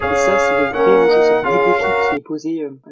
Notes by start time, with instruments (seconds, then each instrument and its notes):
0.00 tuba C#4, trombone G#4, horn C#5, trumpet F5
0.72 tuba A#3, trombone C#4, horn A#4, trumpet F#5
1.09 trombone D#4
1.43 tuba C#4, trombone F4, horn G#4, trumpet F5
1.78 trombone F#4, horn A#4